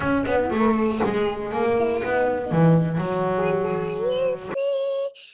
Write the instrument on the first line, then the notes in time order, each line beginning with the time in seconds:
double bass
0.00 C#4
0.26 B3
0.50 A3
1.04 G#3
1.52 A#3
2.03 B3
2.51 E3
2.98 F#3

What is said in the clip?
in my heart but then be. When I am free,